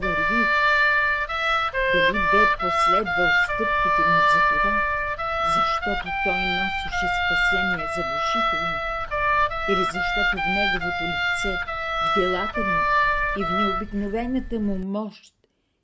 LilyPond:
\new Staff \with { instrumentName = "oboe" } { \time 4/4 \tempo 4 = 139 d''2. e''4 | c''4 d''4 e''4 f''4 | d''1 | e''4. f''8 g''2 |
f''2 e''2~ | e''4 d''4 e''4 f''4 | g''4 f''2 e''4~ | e''4 d''2 e''4 | }